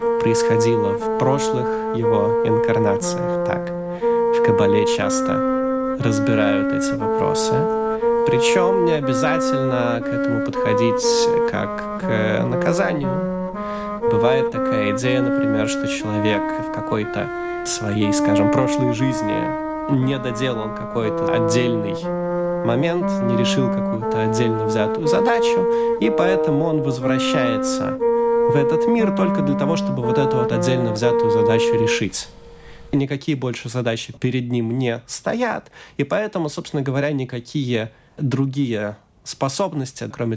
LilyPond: \new Staff \with { instrumentName = "bassoon" } { \time 4/4 \tempo 4 = 60 ais4 a4 ais4 f4 | ais4 c'4 cis'4 a4 | ais4 c'4 cis'8 b8 ais8 gis8 | fis8 f8 fis8 gis8 ais8 c'8 cis'4 |
dis'4 f'4 d'4 dis'4 | gis4 e4 f4 g4 | a4 ais4 dis4 c'4 | ais4 g4 a8 f8 ais4 | }